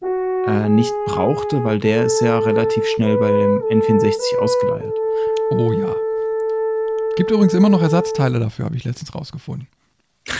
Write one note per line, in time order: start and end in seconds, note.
0.02 0.60 F#4
0.60 1.80 G#4
1.82 3.02 A4
3.02 3.60 B4
3.60 4.18 A4
4.18 4.78 B4
4.79 8.39 A4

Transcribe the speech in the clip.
äh, nicht brauchte, weil der ist ja relativ schnell bei dem N64 ausgeleiert. Oh ja. Gibt übrigens immer noch Ersatzteile dafür, habe ich letztens rausgefunden.